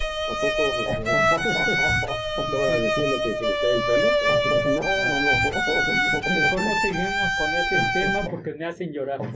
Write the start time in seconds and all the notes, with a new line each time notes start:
0.00 D#5
1.05 E5
1.37 F#5
2.07 D#5
3.42 D5
4.82 G5
5.52 F#5
6.22 G5
6.56 A5
6.92 G5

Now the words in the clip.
¿A poco pues, estaban diciendo que se les cae el pelo? No, no, no. Mejor no seguimos con ese tema porque me hacen llorar.